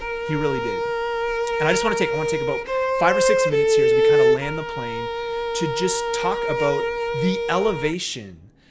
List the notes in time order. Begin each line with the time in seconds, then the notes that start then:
0.00 A#4
2.66 C5
3.51 A4
4.39 A#4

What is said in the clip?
He really did. And I just want to take I want to take about 5 or 6 minutes here as we kind of land the plane to just talk about the elevation